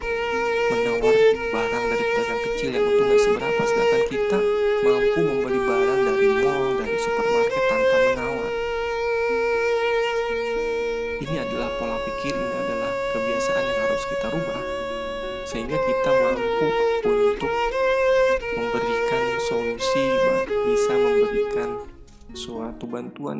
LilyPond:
\new Staff \with { instrumentName = "violin" } { \time 4/4 \tempo 4 = 88 ais'4. a'8 ais'2 | gis'4 ais'4 gis'2 | g'2 ais'4 c''4 | ais'1~ |
ais'8 cis''2.~ cis''8~ | cis''2. c''4 | ais'4 gis'8 ais'8 c''4 ais'4~ | ais'4 c''4 gis'2 | }